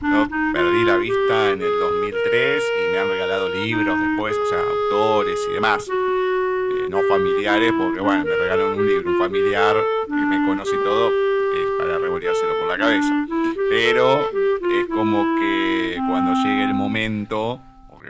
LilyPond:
\new Staff \with { instrumentName = "clarinet" } { \time 4/4 \tempo 4 = 113 d'8 dis'8 f'4 g'4 gis'4 | ais'2. dis'4 | gis'2. fis'4~ | fis'4 g'4 e'4 d'8 ais'8 |
a'8 g'8 f'8 g'8 a'4 d'4 | g'2. a'4 | d'4 e'8 g'8 a'4 g'8 f'8 | e'2 c'2 | }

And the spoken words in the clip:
Perdí la vista en el 2003 y me han regalado libros después, o sea, autores y demás. Eh, no familiares, porque bueno, me regalaron un libro, un familiar que me conoce y todo, es para revoleárselo por la cabeza. Pero es como que cuando llegue el momento, o que